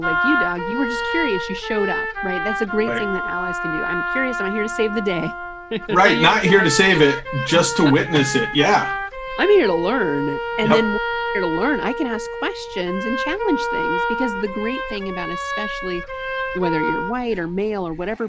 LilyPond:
\new Staff \with { instrumentName = "oboe" } { \time 4/4 \tempo 4 = 112 f'4 ais'2 a'4 | g'4 f'2.~ | f'2. ais'4 | a'4 ais'8 c''8 ais'4 gis'4 |
g'4 c''4 ais'2~ | ais'1 | c''4 ais'2 c''4 | cis''2 c''4 ais'4 | }